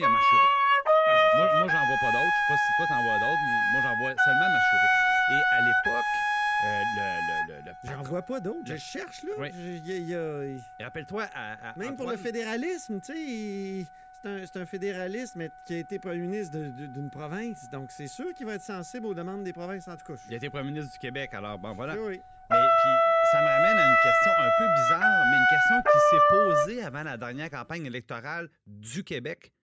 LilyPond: \new Staff \with { instrumentName = "trumpet" } { \time 4/4 \tempo 4 = 72 cis''4 dis''4 gis''2~ | gis''4 fis''2 gis''4~ | gis''4 fis''2.~ | fis''1~ |
fis''1~ | fis''1~ | fis''2. e''4~ | e''2 fis''4 d''4 | }